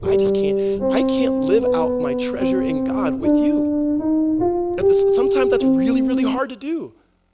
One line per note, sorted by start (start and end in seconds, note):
0.03 0.80 G3
0.80 1.60 C4
1.60 2.38 B3
2.38 3.18 C4
3.23 3.99 D4
3.99 4.39 D#4
4.40 4.80 F4
4.80 5.60 G4
5.60 6.38 C4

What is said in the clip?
I just can't, I can't live out my treasure in God with you. Sometimes that's really, really hard to do.